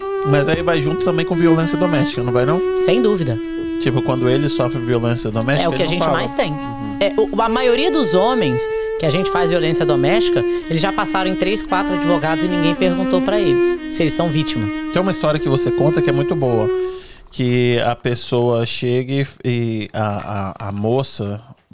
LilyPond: \new Staff \with { instrumentName = "viola" } { \time 4/4 \tempo 4 = 113 g'4 fis'4. e'8 d'4 | fis'2 e'2~ | e'2 cis'2~ | cis'2 a'2~ |
a'4 g'4 f'2 | dis'2 d'4 dis'8 d'8 | c'4 f'4 dis'2~ | dis'4 f'2 fis'4 | }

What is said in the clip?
Mas aí vai junto também com violência doméstica, não vai não? Sem dúvida. Tipo, quando ele sofre violência doméstica, É o que a gente fala. mais tem. É, o- a maioria dos homens que a gente faz violência doméstica, eles já passaram em três, quatro advogados e ninguém perguntou pra eles se eles são vítima. Tem uma história que você conta que é muito boa. Que a pessoa chega e, a, a, a moça